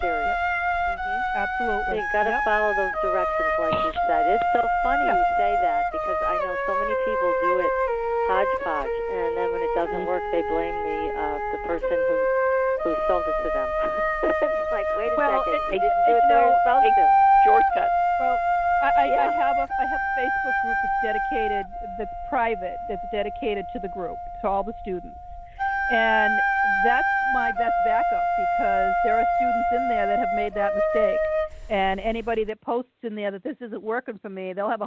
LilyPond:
\new Staff \with { instrumentName = "flute" } { \time 4/4 \tempo 4 = 61 f''4 fis''4 gis''4 dis''4 | f''2 dis''8 cis''8 c''4 | ais'8 c''16 cis''16 ais'4 gis'2 | c''4 dis''2. |
f''4 g''4 f''2 | g''2 f''2~ | f''2 g''2 | f''2. dis''4 | }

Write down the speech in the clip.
series. Yep, hmm So absolutely. you got to Yep. follow those directions, like you said. It's so funny Yeah. you say that because I know so many people do it hodgepodge, and then when it doesn't Mhm. work, they blame the uh the person who who sold it to them. it's like, wait a Well, second, it- you it- didn't it- do it you the way you're supposed it- to. Shortcut. Well, I, I, Yeah. I have a I have a Facebook group that's dedicated that's private that's dedicated to the group to all the students, and that's my best backup because there are students in there that have made that mistake. And anybody that posts in there that this isn't working for me, they'll have a